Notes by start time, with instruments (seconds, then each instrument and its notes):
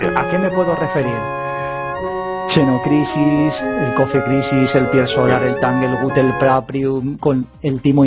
0.00 tuba F3, trombone G#4, horn C#5, trumpet G#5
0.49 tuba F#3, trombone F#4, trumpet A#5
0.98 tuba C#3, trombone F4, trumpet G#5
1.95 tuba F#3, trumpet A#5
2.02 trombone F#4
2.61 tuba F#4
2.84 tuba F4
3.08 tuba D#4, horn D#5
3.35 tuba C#4
3.56 tuba C4, trombone G#4, trumpet G#5
4.06 tuba C#4, horn C#5
4.13 trumpet F5
4.83 tuba B3
5.08 tuba A3, trombone C#4, trumpet F#5
5.33 tuba G#3
5.55 tuba F#3, trumpet A5
5.62 trombone F#4
6.08 tuba C#3, trombone F4, trumpet G#5
6.32 horn B4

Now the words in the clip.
¿A qué me puedo referir? Xenocrisis, el Cofe Crisis, el Pier Solar, el Tangle, Gut, el Praprium, con el Timo